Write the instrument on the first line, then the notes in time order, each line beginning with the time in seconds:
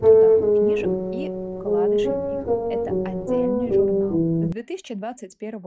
tuba
0.02 A3
0.41 G#3
0.83 F#3
1.64 G#3
2.04 C#4
2.47 A#3
2.88 F#3
3.27 B3
3.69 G3
4.10 E3